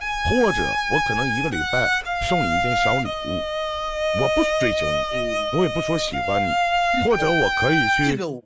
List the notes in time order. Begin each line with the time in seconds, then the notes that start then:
0.00 G#5
1.52 F#5
2.05 F5
3.05 D#5
6.12 F5
7.10 G5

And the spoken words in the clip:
或者我可能一个礼拜送你一件小礼物，我不追求你，嗯，我也不说喜欢你，或者我可以去